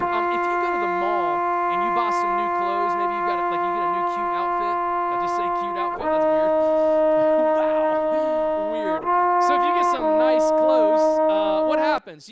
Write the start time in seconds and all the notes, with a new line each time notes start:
0.00 F4
6.01 D#4
9.02 F4
9.99 D#4